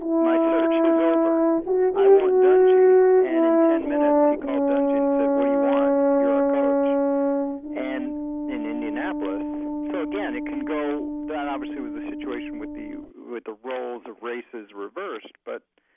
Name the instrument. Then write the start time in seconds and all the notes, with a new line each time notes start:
horn
0.00 E4
1.66 F#4
1.94 G4
2.20 F#4
3.26 E4
3.84 D4
4.41 C#4
7.63 D4